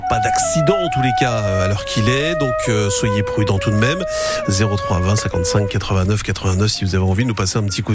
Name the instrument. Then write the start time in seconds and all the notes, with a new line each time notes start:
flute
0.00 F#5
0.43 E5
0.86 F#5
1.29 D#5
1.76 C#5
2.20 D#5
2.64 B4
3.56 C#5
3.98 D#5
4.42 C#5
5.31 B4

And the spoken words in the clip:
Pas d'accident en tous les cas euh, à l'heure qu'il est. Donc euh, soyez prudents tout de même. 03 20 55 89 89 si vous avez envie de nous passer un petit coup